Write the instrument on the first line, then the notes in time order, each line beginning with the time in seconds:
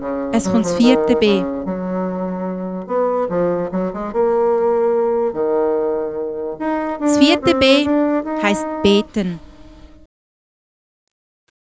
bassoon
0.00 C#3
0.44 F#3
0.62 F3
0.81 D#3
1.24 C#3
1.65 F#3
2.86 B3
3.29 F3
3.71 F#3
3.93 G#3
4.12 A#3
5.33 D#3
6.59 D#4
6.99 D4
7.41 C4
7.83 D4
8.24 D#4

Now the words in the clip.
es kommt das vierte B. Das vierte B heißt beten.